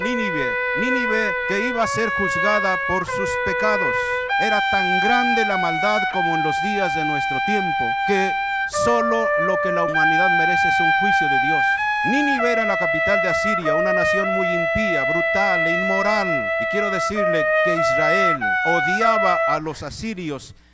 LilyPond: \new Staff \with { instrumentName = "trumpet" } { \time 4/4 \tempo 4 = 98 b'2. cis''4~ | cis''4 b'2 g''4~ | g''4 fis''4 g''2~ | g''2~ g''16 d''4.~ d''16~ |
d''16 g''2. gis''8.~ | gis''16 e''2 dis''4 e''8.~ | e''1 | dis''4 e''4 fis''4 e''4 | }